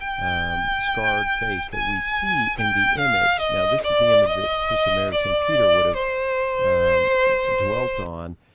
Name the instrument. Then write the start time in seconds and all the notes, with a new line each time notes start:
violin
0.00 G5
1.72 G#5
2.57 G5
2.97 F5
3.38 D#5
3.84 D5
4.26 D#5
5.12 D5
5.94 C5